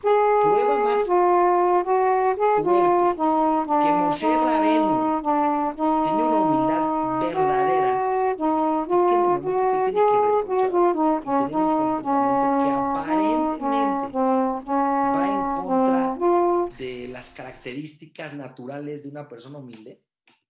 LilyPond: \new Staff \with { instrumentName = "saxophone" } { \time 4/4 \tempo 4 = 115 gis'2 f'4. fis'8~ | fis'8 gis'8 f'4 dis'4 d'4 | dis'2 d'4 dis'4~ | dis'2 fis'2 |
dis'4 f'4 fis'4 gis'4 | fis'8 f'8 dis'8 cis'8 dis'4 cis'4~ | cis'4 dis'4 cis'4 c'4 | cis'2 c'4 f'4 | }